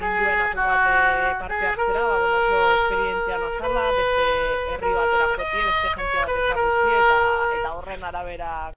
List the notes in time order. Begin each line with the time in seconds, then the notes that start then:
0.00 G#4
0.55 F#4
1.49 G#4
1.77 A#4
3.62 B4
4.81 A#4
5.38 D#5
5.97 C#5
6.26 B4
6.55 A#4